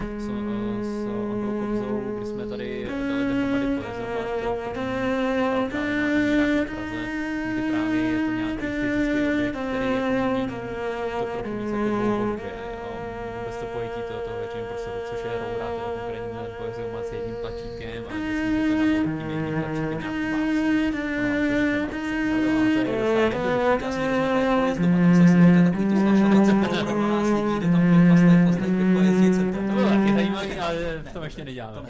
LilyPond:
\new Staff \with { instrumentName = "cello" } { \time 4/4 \tempo 4 = 63 gis2. cis'4 | ais4 c'4 d'4 dis'4~ | dis'4 d'4 c'4 ais4 | gis4 ais2.~ |
ais2. dis'4 | dis4 dis'4 d'4 dis'4 | a8 b8 c'4 f4 g4 | gis4 f4 fis4 g4 | }